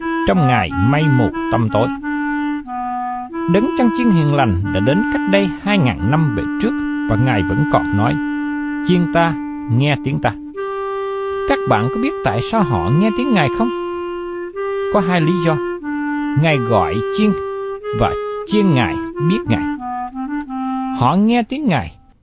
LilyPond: \new Staff \with { instrumentName = "clarinet" } { \time 4/4 \tempo 4 = 91 e'8 b8 cis'8 d'8 e'8 cis'8 d'4 | b4 e'2 d'4~ | d'8 cis'8 d'2.~ | d'1 |
g'2. f'4~ | f'2 g'4 f'4 | d'4 g'2 gis'4 | e'4 f'8 d'8 b8 c'16 d'16 c'4 | }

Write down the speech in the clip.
trong ngày mây mù tâm tối. Đấng chăn chiên hiền lành đã đến cách đây hai ngàn năm về trước và Ngài vẫn còn nói, chiên ta, nghe tiếng ta. Các bạn có biết tại sao họ nghe tiếng Ngài không? Có hai lý do. Ngài gọi chiên và chiên Ngài biết Ngài. Họ nghe tiếng Ngài